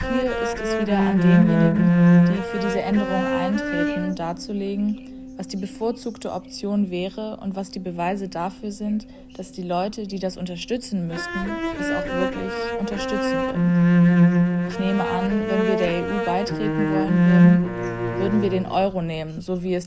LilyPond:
\new Staff \with { instrumentName = "cello" } { \time 4/4 \tempo 4 = 102 c'8 ais8 a8 g8 f8 e8 f4 | ais4 c'4 d'4 c'4~ | c'1~ | c'1~ |
c'2. f'8 e'8 | d'8 c'8 ais4 c'4 f4~ | f4 ais4 a4 ais4 | dis4 f4 ais,2 | }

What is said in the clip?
hier ist es wieder an denjenigen, die für diese Änderung eintreten, darzulegen, was die bevorzugte Option wäre und was die Beweise dafür sind, dass die Leute, die das unterstützen müssten, es auch wirklich unterstützen würden. Ich nehme an, wenn wir der EU beitreten wollen würden, würden wir den Euro nehmen, so wie es